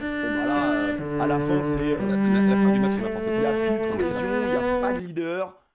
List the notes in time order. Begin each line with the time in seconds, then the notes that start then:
0.00 D4
0.99 D3
1.98 G3
2.99 A3
4.00 B3